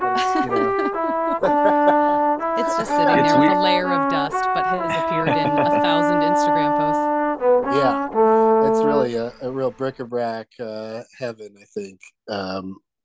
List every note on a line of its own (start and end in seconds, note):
0.00 0.48 F#4
0.50 0.94 G4
0.94 1.41 E4
1.45 2.39 D4
2.39 2.86 E4
2.87 3.82 D4
3.82 4.30 C#4
4.31 4.78 F#4
4.78 5.26 E4
5.27 7.39 D4
7.39 7.62 B3
7.64 8.12 C#4
8.13 9.08 A3